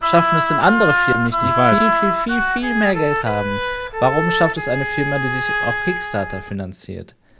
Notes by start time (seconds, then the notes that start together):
0.01 E4
0.63 F4
1.31 E4
2.27 F#4
2.61 G#4
2.94 A4
3.24 B4
3.92 A4
4.56 G#4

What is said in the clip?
schaffen es denn andere Firmen nicht, die viel, viel, viel, viel mehr Geld haben? Warum schafft es eine Firma, die sich auf Kickstarter finanziert?